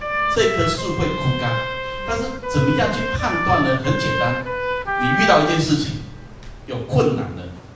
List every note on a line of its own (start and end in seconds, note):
0.00 0.38 D5
0.38 0.77 E5
0.77 2.39 C5
2.42 2.82 B4
2.82 3.18 C5
3.18 3.79 D5
3.83 4.43 C5
4.44 4.85 B4
4.85 5.66 G4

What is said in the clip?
这棵树会枯干。但是怎么样去判断呢？很简单，你遇到一件事情有困难的，